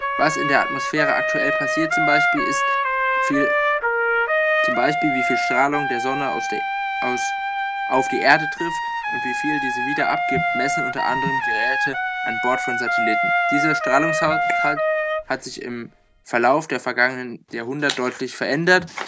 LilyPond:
\new Staff \with { instrumentName = "trumpet" } { \time 4/4 \tempo 4 = 126 cis''2 dis''2 | f''4 cis''4 c''4 d''4 | ais'4 dis''4 f''2 | g''1~ |
g''2 ais''4 gis''4~ | gis''4 f''2 ais''4 | gis''4 fis''2 f''4~ | f''4 dis''4 f''4 dis''4 | }